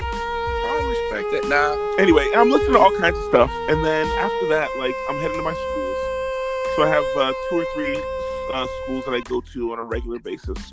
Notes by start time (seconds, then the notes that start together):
0.00 A#4
1.16 G#4
3.46 A#4
4.63 C5